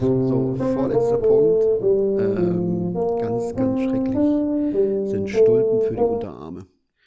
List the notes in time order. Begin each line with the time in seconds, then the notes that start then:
0.00 C3
0.59 C4
0.91 A#3
1.20 A3
1.81 G3
2.36 F3
2.95 A#3
3.56 C4
4.14 D4
4.72 G3
5.33 A3
5.97 A#3